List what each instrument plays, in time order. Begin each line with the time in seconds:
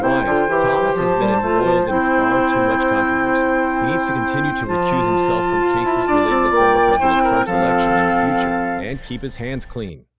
0.00 bassoon C3, clarinet E4, oboe C5, flute G5
0.25 bassoon D3, clarinet F4
0.48 bassoon E3, clarinet G4
0.94 bassoon F3, flute A5
1.19 bassoon G3
1.41 bassoon A3, clarinet F4
1.63 bassoon F3
1.87 bassoon C4, clarinet E4, flute G5
4.66 bassoon F3, clarinet F4, flute A5
5.59 bassoon F4
5.83 bassoon E4
6.07 bassoon D4, oboe D5
6.28 bassoon C4
6.50 bassoon A#3, flute G5
6.98 bassoon C4, clarinet E4, oboe C5
7.23 oboe A#4
7.45 bassoon F3, clarinet C4, oboe A4, flute F5